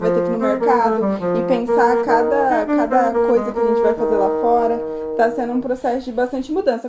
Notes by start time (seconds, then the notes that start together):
0.00 F3
0.38 C4
0.59 A#3
0.79 A3
1.00 G3
1.19 F3
1.66 A#3
2.05 D#3
2.49 D#4
2.66 D4
2.89 C4
3.13 A#3
3.35 G#3
3.53 A#3
3.95 D#3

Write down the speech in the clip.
vai ter que ir no mercado e pensar cada, cada coisa que a gente vai fazer lá fora. Está sendo um processo de bastante mudança.